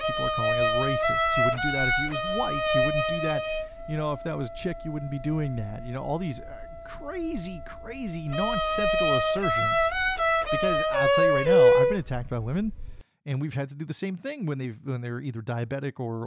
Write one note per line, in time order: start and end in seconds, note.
0.00 1.02 D#5
1.02 1.54 E5
1.57 2.09 F#5
2.12 3.68 D#5
3.68 8.32 E5
8.32 9.37 D#5
9.42 9.91 E5
9.91 10.17 F#5
10.18 10.44 E5
10.46 10.94 D#5
10.94 11.45 C#5
11.45 11.97 B4